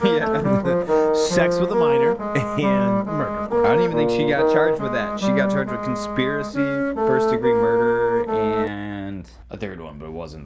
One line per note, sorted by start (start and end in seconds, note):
0.00 0.20 A#3
0.20 0.42 A3
0.43 0.62 G3
0.62 0.84 F3
0.86 1.29 D#3
1.29 1.71 F3
1.71 2.14 A#3
2.18 2.61 G#3
2.61 3.04 G3
3.05 3.49 G#3
3.49 3.90 A#3
3.90 4.33 A#2
4.36 4.78 D#3
4.78 5.20 G#3
5.20 5.63 G3
5.65 6.52 G#3
6.53 6.95 C#4
6.95 7.38 A3
7.41 8.26 A#3
8.26 8.67 A3